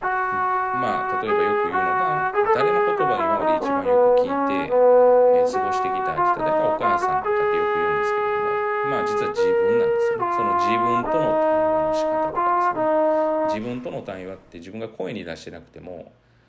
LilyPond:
\new Staff \with { instrumentName = "trombone" } { \time 4/4 \tempo 4 = 141 fis'2. gis'4 | fis'4. gis'16 a'16 gis'4 fis'8 e'8 | dis'8 cis'8 b4 cis'4 b4~ | b4 fis'4. f'8 dis'4 |
f'8 fis'8 gis'2.~ | gis'2 ais'2 | f'2 dis'2~ | dis'4 f'4 dis'2 | }